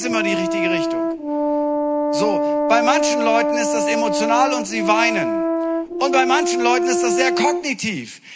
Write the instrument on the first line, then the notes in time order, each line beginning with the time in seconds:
horn
0.00 E4
1.17 D4
4.67 E4
5.89 F4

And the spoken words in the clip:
ist immer die richtige Richtung. So, bei manchen Leuten ist das emotional und sie weinen. Und bei manchen Leuten ist das sehr kognitiv.